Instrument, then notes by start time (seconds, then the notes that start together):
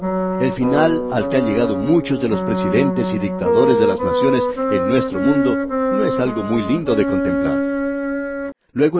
bassoon
0.00 F#3
0.59 B2
1.16 C#3
2.30 F#3
3.42 A#3
3.96 B3
4.55 C4
5.11 C#4
5.68 C4
6.24 G#3
6.84 C#4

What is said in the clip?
El final al que han llegado muchos de los presidentes y dictadores de las naciones en nuestro mundo no es algo muy lindo de contemplar. Luego